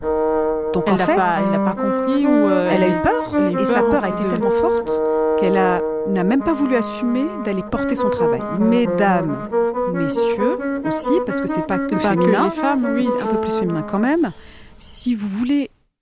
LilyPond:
\new Staff \with { instrumentName = "bassoon" } { \time 4/4 \tempo 4 = 136 dis2 gis4 g4 | c'4 d'4 dis'4. d'8 | c'8 ais8 gis4 ais4 dis4~ | dis2~ dis8 gis4.~ |
gis4. cis'8 b8 ais8 gis8 fis8 | f8 fis8 gis8 ais8 b8 cis'8 ais8 b8 | cis'8 dis'8 b8 cis'8 dis'8 cis'8 dis'8 b8 | e'8 dis'8 cis'8 b8 a4 gis4 | }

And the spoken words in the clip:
Donc elle en fait, pas, elle n'a pas compris ou euh, elle, a eu peur. Elle a eu et sa peur a été tellement forte qu'elle a n'a même pas voulu assumer d'aller porter son travail. Mesdames, messieurs aussi, parce que c'est pas que pas féminin. Que les femmes, oui. C'est un peu plus féminin quand même. Si vous voulez